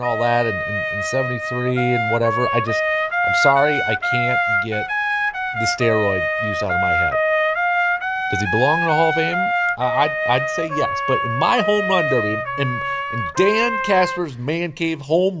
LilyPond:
\new Staff \with { instrumentName = "trumpet" } { \time 4/4 \tempo 4 = 135 dis''1 | f''4 cis''4 dis''4 f''4 | fis''4 f''4. fis''8 gis''4 | fis''8 f''8 dis''2 f''4 |
dis''4 f''4 fis''4 gis''4 | fis''4 f''4 dis''2 | cis''2 dis''2 | cis''2 c''2 | }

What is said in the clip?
all that, and, and, and 73 and whatever. I just, I'm sorry, I can't get the steroid use out of my head. Does he belong in the Hall of Fame? I'd, I'd say yes. But in my home run derby, in, in Dan Kasper's Man Cave home